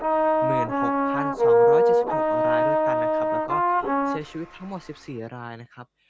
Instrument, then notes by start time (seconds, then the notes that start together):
trombone
0.00 D#4
0.68 C#4
1.36 A#3
2.10 D#4
3.49 F4
3.85 C#4